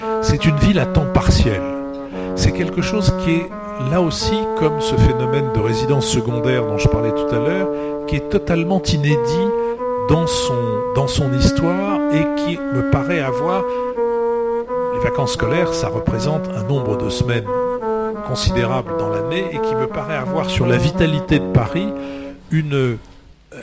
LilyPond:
\new Staff \with { instrumentName = "bassoon" } { \time 4/4 \tempo 4 = 86 a8 gis8 fis4 cis4 fis,4 | fis4 gis4 a2~ | a4 d2.~ | d4 ais4 b2 |
cis'4 d'4 cis'4 b4 | ais4 b4 e4 fis4 | b,4 b8 a8 gis8 fis8 e4 | a8 gis8 fis8 f8 fis8 fis,8 cis4 | }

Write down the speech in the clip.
C'est une ville à temps partiel. C'est quelque chose qui est là aussi, comme ce phénomène de résidence secondaire dont je parlais tout à l'heure, qui est totalement inédit dans son, histoire et qui me paraît avoir... Les vacances scolaires, ça représente un nombre de semaines considérable dans l'année et qui me paraît avoir sur la vitalité de Paris euh,